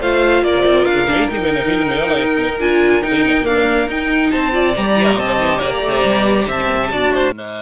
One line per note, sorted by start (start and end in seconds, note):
0.00 0.42 A3
0.00 1.07 F4
0.00 0.43 C5
0.00 0.44 F5
0.42 0.63 A#3
0.42 4.31 A#4
0.42 0.84 D5
0.65 0.85 C4
0.84 1.06 D4
0.84 1.28 F5
1.07 1.31 A#3
1.07 1.29 D4
1.29 2.58 D#4
1.29 2.60 D#4
1.29 2.59 G5
2.60 3.03 D4
2.60 3.02 F4
2.60 3.02 G#5
3.02 3.43 D#4
3.02 3.46 D#4
3.02 3.45 G5
3.43 3.86 A#3
3.43 3.87 D4
3.43 3.88 F5
3.87 4.30 D#4
3.87 4.52 D#4
3.87 4.31 G5
4.31 4.77 C4
4.31 4.52 C5
4.31 4.74 A5
4.52 4.73 F4
4.52 5.18 D5
4.75 5.16 G3
4.75 6.91 G4
4.75 5.18 A#5
5.16 5.60 C4
5.16 5.61 D#5
5.16 5.60 A5
5.60 5.81 A#3
5.60 6.47 D5
5.60 6.46 A#5
5.81 6.03 A3
6.04 6.47 G3
6.47 6.90 C4
6.47 6.91 E5
6.47 7.32 A5
6.91 7.32 D4
6.91 7.32 F#4
6.91 7.12 D5
7.14 7.32 C5